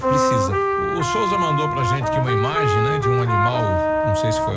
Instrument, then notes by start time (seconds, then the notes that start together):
trombone
0.01 C4
0.51 G4
0.99 F4
2.02 D#4
2.27 G4
2.54 G#4
3.01 G4
3.27 F4
3.52 D#4